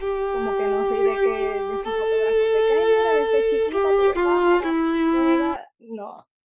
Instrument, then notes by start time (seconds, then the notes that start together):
violin
0.00 G4
1.84 A4
3.72 G4
4.15 F4
4.63 E4